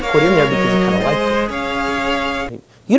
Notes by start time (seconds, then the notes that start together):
0.00 A#3 A#4 C#5 F5
0.28 G#3
0.49 F#3 D#5
0.99 G#3 G#4 C5
1.49 C#4 C#5 F5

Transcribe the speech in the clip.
put in there because he kind of liked it. You